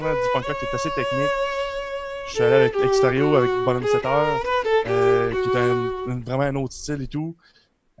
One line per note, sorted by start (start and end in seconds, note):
0.00 0.42 B4
0.42 2.33 C#5
2.33 2.73 A4
2.73 3.16 G4
3.17 3.81 F#4
3.81 4.03 G#4
4.04 4.44 A#4
4.44 4.64 B4
4.64 4.85 A4
4.87 5.30 G4
5.32 6.17 F#4